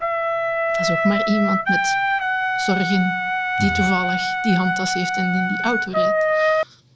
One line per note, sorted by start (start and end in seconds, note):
0.00 1.65 E5
1.65 2.20 G5
2.20 5.90 F#5
5.93 6.63 D#5